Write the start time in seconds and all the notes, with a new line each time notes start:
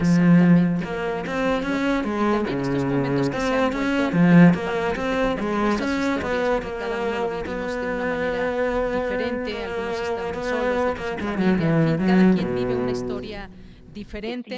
0.00 F3
0.84 A#3
1.26 C4
1.63 C#4
2.04 G#3
2.50 C#3
3.32 C4
3.72 C#4
4.12 F3
4.53 A#3
4.95 C4
5.39 G#3
5.79 C#4
6.21 B3
6.62 A#3
7.46 B3
9.51 A#3
10.34 B3
10.96 A#3
11.20 G#3
11.38 F#3
11.58 E3
11.98 F#3
12.41 B2